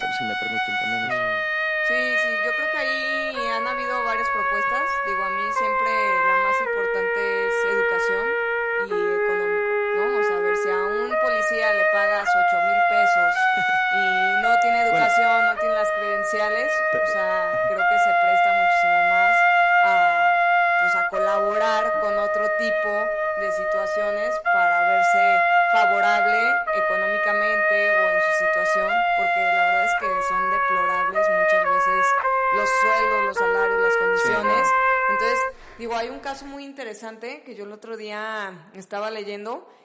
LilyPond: \new Staff \with { instrumentName = "trumpet" } { \time 4/4 \tempo 4 = 54 fis''4 dis''2 cis''4~ | cis''4 c''4 ais'2 | gis'2 dis''4 f''4 | fis''4 f''4 dis''2 |
f''2. dis''4~ | dis''2 f''2 | dis''2 f''4 cis''4 | dis''8 cis''8 c''4 ais'4 c''4 | }